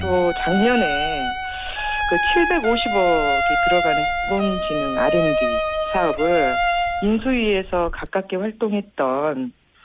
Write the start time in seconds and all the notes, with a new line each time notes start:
0.00 F#5
1.75 G#5
2.64 F5
4.39 D#5
6.18 F5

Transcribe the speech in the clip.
또 작년에 그 750억이 들어가는 인공지능 R&D 사업을 인수위에서 가깝게 활동했던